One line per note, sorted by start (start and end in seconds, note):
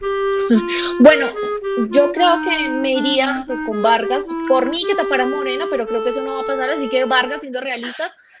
0.01 0.52 G4
0.52 1.05 F4
1.07 1.33 A#4
1.33 1.59 G#4
1.60 1.87 G4
1.88 2.13 F4
2.13 2.91 D#4
2.91 3.17 D4
3.17 3.43 C4
3.46 3.70 D#4
3.70 3.96 G#4
3.99 4.25 G4
4.25 4.78 E4
4.80 5.83 G4
5.83 7.42 A4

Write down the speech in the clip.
Bueno, yo creo que me iría pues con Vargas, por mí que tapara Morena, pero creo que eso no va a pasar, así que Vargas siendo realistas,